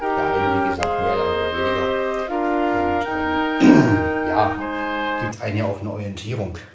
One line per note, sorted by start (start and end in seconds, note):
0.00 0.38 D#4
0.00 0.76 G4
0.00 0.76 A#4
0.00 0.76 G5
0.38 0.76 C#4
0.76 1.15 G#3
0.76 1.52 G#4
0.76 2.30 C5
0.76 1.15 F5
1.15 1.50 A#3
1.15 2.28 D#5
1.50 2.26 C4
1.50 2.27 G4
2.27 3.05 D4
2.27 3.03 F4
2.27 4.58 A#4
2.27 3.03 F5
3.03 5.31 D#4
3.03 3.81 D#4
3.03 4.55 G5
3.81 4.57 D#3
4.57 5.31 G#3
4.57 5.31 C5
4.57 5.31 G#5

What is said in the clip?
Der eine, wie gesagt, mehr, der andere weniger. Und ähm, ja, gibt einen ja auch eine Orientierung